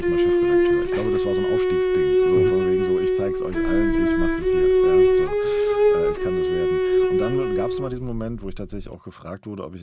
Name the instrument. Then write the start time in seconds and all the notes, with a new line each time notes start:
viola
0.00 F4
0.86 F#4
3.54 E4
4.42 F#4
5.27 G#4
6.16 F#4